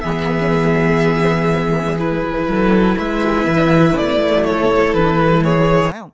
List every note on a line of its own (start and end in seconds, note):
0.00 2.47 E3
0.00 1.98 B3
0.00 2.48 G#4
0.00 1.97 E5
1.98 5.91 E4
1.98 2.98 B4
2.47 2.96 F#3
2.47 2.95 A4
2.95 3.45 G#3
2.95 4.42 B4
2.95 3.97 E5
3.45 3.95 E3
3.96 4.93 A3
3.96 4.44 D5
4.44 5.43 A4
4.44 4.93 C#5
4.93 5.92 E3
4.93 5.43 B4
5.43 5.92 G#4
5.43 5.92 C#5